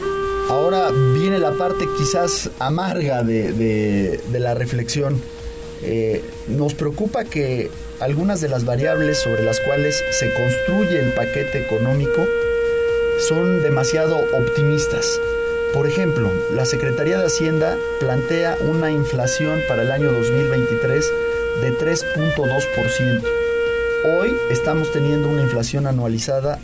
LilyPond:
\new Staff \with { instrumentName = "clarinet" } { \time 4/4 \tempo 4 = 75 g'2. ais'4~ | ais'1~ | ais'2. c''4~ | c''2. ais'4~ |
ais'1~ | ais'1 | c''4 ais'2~ ais'8 c''16 d''16 | c''4 ais'2. | }